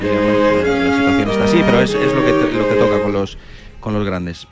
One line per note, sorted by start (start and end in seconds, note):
0.00 0.60 G#3
0.00 0.62 D#4
0.00 1.26 G#4
0.00 0.64 C5
0.60 1.22 C#4
0.60 1.25 F5
0.67 1.25 C#4
1.25 1.87 G3
1.25 1.87 A#3
1.25 1.86 A#4
1.25 1.87 D#5
1.86 2.50 D#3
1.86 3.15 D#4
1.86 2.18 G#4
1.86 2.52 C#5
2.20 2.51 G4
2.52 3.14 G#3
2.52 3.15 G#4
2.52 3.15 C5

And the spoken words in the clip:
Mira, bueno, la, la situación está así, pero es, es lo que te- lo que toca con los con los grandes.